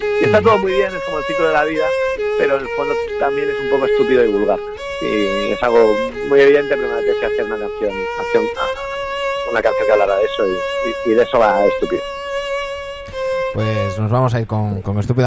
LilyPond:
\new Staff \with { instrumentName = "violin" } { \time 4/4 \tempo 4 = 137 gis'4 ais'8 c''8 cis''2 | c''4 gis'4 ais'4 gis'4~ | gis'2. cis''4~ | cis''4 c''4 gis'2~ |
gis'2 ais'4. c''8 | cis''2 c''4 cis''4~ | cis''2 c''4 cis''4~ | cis''2 c''4 cis''4 | }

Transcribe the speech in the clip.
Y está todo muy bien, es como el ciclo de la vida, pero en el fondo también es un poco estúpido y vulgar. Y es algo muy evidente, pero me apetece hacer una canción, acción, una canción que hablara de eso y, y- y de eso va estúpido. Pues nos vamos a ir con, con Estúpido.